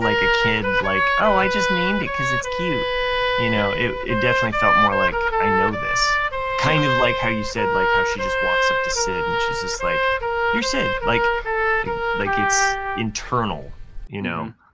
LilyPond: \new Staff \with { instrumentName = "oboe" } { \time 4/4 \tempo 4 = 147 ais'4. b'8 cis''4 b'4~ | b'4 cis''4 b'2~ | b'2 c''4 d''4 | c''8 ais'8 a'4 d''4. c''8~ |
c''2~ c''8 ais'4. | c''2 ais'2 | c''4 ais'4 c''4 ais'4 | a'4 ais'4 g'2 | }